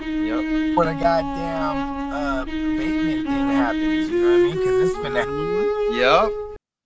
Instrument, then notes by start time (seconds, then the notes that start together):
viola
0.00 D#4
0.81 C#4
2.46 D#4
3.25 C#4
3.67 D#4
4.10 F4
4.52 F#4
4.93 G#4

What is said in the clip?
Yep. when a goddamn uh Bateman thing happens. You know what I mean? Because this has been that. Mhm. Yep.